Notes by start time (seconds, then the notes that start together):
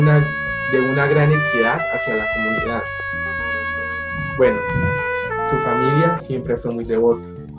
0.00 C#5
1.32 D5
1.77 E5
2.66 C#5
4.43 B4
5.29 A4